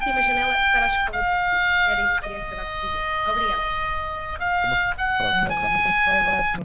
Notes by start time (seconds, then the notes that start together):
0.00 G5
1.12 F5
2.22 D#5
4.39 F5
4.97 F#5
5.49 G#5